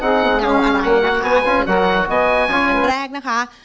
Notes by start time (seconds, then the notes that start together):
0.00 C4 D#4 G#4 F#5
0.41 C#4 F5
0.82 A#3 A#4 F#5
1.02 F#4
1.22 B3 B4 G#5
1.45 C#4 F4
1.65 F#3 F#4 A#4 F#5
2.08 B3 D#5 G#5
2.48 C#4 F4 C#5
2.72 B4